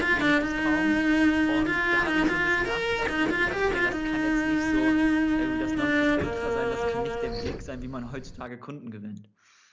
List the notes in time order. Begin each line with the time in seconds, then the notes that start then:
0.00 F4
0.20 D4
0.41 D#4
1.66 F4
2.06 D#4
2.28 F4
2.65 A#4
3.09 D#4
3.30 F4
3.51 G4
3.73 F4
3.92 D#4
5.77 D4
6.22 A#3